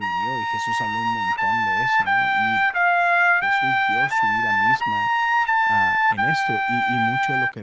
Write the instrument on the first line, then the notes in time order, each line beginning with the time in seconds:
trumpet
0.00 A#5
1.37 A5
2.05 G5
2.73 F5
3.41 G5
4.10 A5
4.80 A#5
5.46 A5
6.17 G5